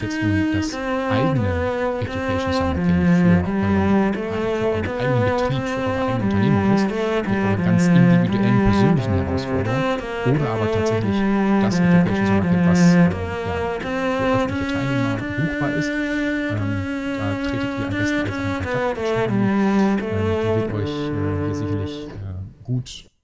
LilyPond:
\new Staff \with { instrumentName = "cello" } { \time 4/4 \tempo 4 = 87 dis'4 c'4 b4 c'4 | f4 g4 a4 b4 | c'4 g4 a8 g8 f4 | g4 c4 c'8 ais8 a4 |
g4 f8 g8 f4 ais4 | c'4 cis'4 d'2 | cis'2 d'8 cis'8 b8 a8 | g4 a4 d2 | }